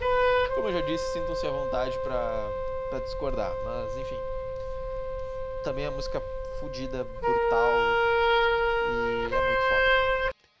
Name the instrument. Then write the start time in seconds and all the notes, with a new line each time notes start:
oboe
0.00 B4
0.49 C5
7.22 A#4
9.31 C5